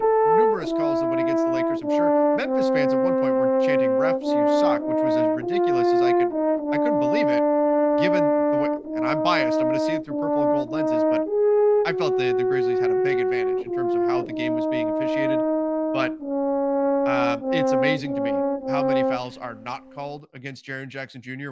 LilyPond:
\new Staff \with { instrumentName = "horn" } { \time 4/4 \tempo 4 = 100 a'4 e'2 d'4 | c'2. d'4 | dis'4 f'4. dis'8 d'4~ | d'2~ d'8. dis'4~ dis'16~ |
dis'8. d'4 dis'4 gis'4 fis'16~ | fis'2~ fis'8. f'4 dis'16~ | dis'2. cis'4~ | cis'4 c'4 cis'4 c'4 | }